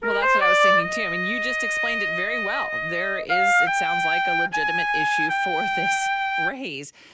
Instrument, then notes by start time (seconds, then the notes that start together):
trumpet
0.01 A#4
0.21 C5
0.40 D5
0.80 D#5
3.29 F5
3.66 G5
4.51 G#5
5.29 G5